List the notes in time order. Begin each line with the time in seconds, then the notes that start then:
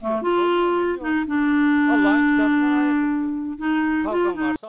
0.00 A3
0.22 F4
1.00 D#4
1.26 D4
3.57 D#4
4.09 F4
4.33 D#4